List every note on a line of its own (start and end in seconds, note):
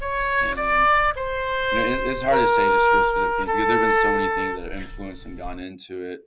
0.00 0.56 C#5
0.56 1.13 D5
1.15 2.31 C5
2.31 3.46 A#4
3.46 4.62 A4